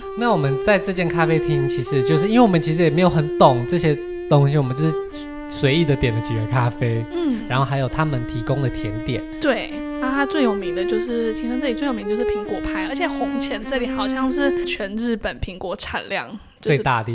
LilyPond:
\new Staff \with { instrumentName = "viola" } { \time 4/4 \tempo 4 = 130 g'2 f'2 | g'4 f'2.~ | f'2 g'4 d'4~ | d'1~ |
d'4 dis'2.~ | dis'4 d'4 g'4 f'4 | dis'2 gis'4 dis'4 | cis'4. c'16 ais16 c'4 f'4 | }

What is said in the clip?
那我们在这间咖啡厅，其实就是因为我们其实也没有很懂这些东西，我们就是随意的点了几个咖啡，嗯，然后还有他们提供的甜点。对。啊，它最有名的就是，其实这里最有名就是苹果派，而且红前这里好像是全日本苹果产量、就是、最大的。